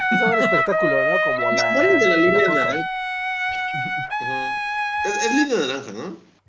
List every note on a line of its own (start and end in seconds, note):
0.00 0.33 F#5
0.33 0.67 E5
0.71 1.37 D#5
1.37 2.72 E5
2.72 4.08 F#5
4.09 5.46 G#5